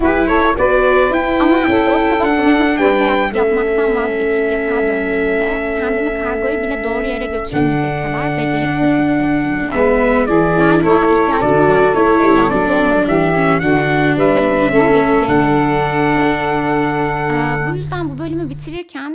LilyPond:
<<
  \new Staff \with { instrumentName = "trumpet" } { \time 4/4 \tempo 4 = 108 b'8 cis''8 d''4 g''2 | fis''4 g''4 e''2~ | e''1~ | e''4. fis''2~ fis''8~ |
fis''4. e''4 d''4 cis''8~ | cis''8 d''4 cis''4 d''4 e''8~ | e''8 fis''4 e''2 fis''8~ | fis''1 | }
  \new Staff \with { instrumentName = "saxophone" } { \time 4/4 g'8 a'8 b'2 a'4~ | a'4 b'4 a'2~ | a'1~ | a'1~ |
a'4. b'4 gis'4 a'8~ | a'2.~ a'8 g'8~ | g'8 fis'4 b'4 a'4.~ | a'1 | }
  \new Staff \with { instrumentName = "viola" } { \time 4/4 e'4 fis'4 e'2 | d'2 cis'2~ | cis'1~ | cis'4. d'2~ d'8~ |
d'4. b4 e'4.~ | e'8 fis'4 e'4 d'4. | cis'8 d'2 cis'4 d'8~ | d'1 | }
  \new Staff \with { instrumentName = "tuba" } { \time 4/4 e'4 b4 e'4 cis'4 | d'4 g4 a2~ | a1~ | a4. d2 d'8~ |
d'4. gis4 e4 a8~ | a8 d8 fis8 a8 g8 fis4 e8~ | e8 d4 g4 a4 d8~ | d1 | }
>>